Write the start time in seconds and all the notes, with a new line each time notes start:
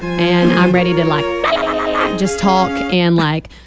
0.00 F3 F4 C5 G#5
0.73 A#3 A#4 C#5
1.47 C4 D#4 G#4 D#5
2.20 C#4 F5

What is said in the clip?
and I'm ready to like la, la, la, la, la, just talk and like